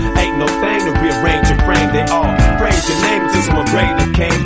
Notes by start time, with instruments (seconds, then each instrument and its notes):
0.00 bassoon C#4, clarinet E4, oboe A4, flute A5
0.93 flute G5
1.56 bassoon D4, clarinet D4, flute F#5
2.20 clarinet B3, oboe G#4, flute E5
2.81 bassoon C#4, clarinet E4, oboe A4, flute A5
3.43 bassoon B3, clarinet D4, oboe B4, flute G5
3.75 bassoon C#4, clarinet E4